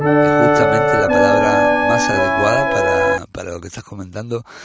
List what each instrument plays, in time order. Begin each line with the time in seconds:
0.00 tuba D4, trombone A4, horn D5, trumpet F#5
0.57 tuba C#4
1.06 tuba B3, trombone D4, trumpet G#5
2.13 tuba C#4, trombone E4, horn C#5
2.67 horn B4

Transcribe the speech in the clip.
Es justamente la palabra más adecuada para, para lo que estás comentando,